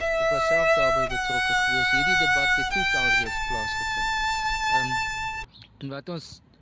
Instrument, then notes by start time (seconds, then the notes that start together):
violin
0.00 E5
1.09 F#5
2.70 G5
3.25 A5